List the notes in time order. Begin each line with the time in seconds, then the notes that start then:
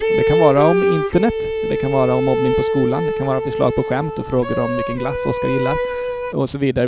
0.00 A4
0.55 G4
1.12 A4
4.42 C#5
4.97 B4